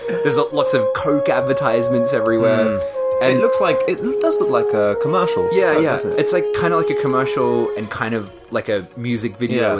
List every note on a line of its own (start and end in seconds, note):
0.00 0.49 A#4
0.50 0.96 C5
0.96 2.93 C#5
2.93 3.91 C5
3.93 4.89 G#4
4.89 5.87 A#4
5.89 7.86 G#4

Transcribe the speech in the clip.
There's lots of Coke advertisements everywhere. And it looks like it does look like a commercial. yeah, yeah, doesn't it? it's like kind of like a commercial and kind of like a music video Yeah.